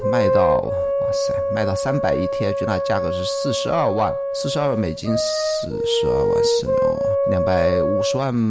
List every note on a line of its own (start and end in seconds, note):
0.00 0.63 C5
0.63 5.04 C#5
5.04 5.67 D#5
5.70 6.65 A#4
6.65 6.94 C5
6.94 8.20 C#5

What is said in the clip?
卖到哇塞，卖到三百一 TH，那价格是四十二万，四十二美金，四十二万四六，两百五十万，